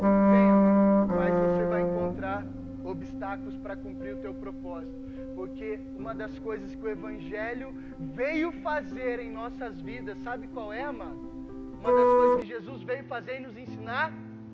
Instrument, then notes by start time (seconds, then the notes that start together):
bassoon
0.00 G3
1.08 F3
2.12 C4
11.83 B3